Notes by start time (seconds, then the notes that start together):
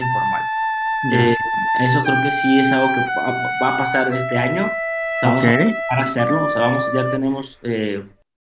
0.00 A5
2.05 G5
3.07 F#5
4.11 E5
6.18 D5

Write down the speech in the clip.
informal. Eh, eso creo que sí es algo que va a pasar este año. O sea, vamos a hacerlo. O sea, vamos, ya tenemos, eh,